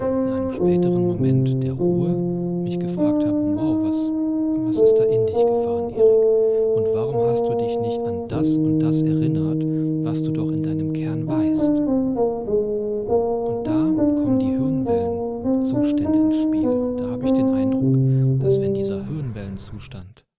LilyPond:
\new Staff \with { instrumentName = "tuba" } { \time 4/4 \tempo 4 = 101 c'4 f4 c4 f4~ | f4 d'4 dis'2 | a4 ais4 a2 | ais2 dis2~ |
dis2. dis'8 d'8 | c'8 ais8 gis4 ais4 dis'8 d'8 | c'4 ais4 c'8 d'8 dis'4 | b4 c'4 c4 g4 | }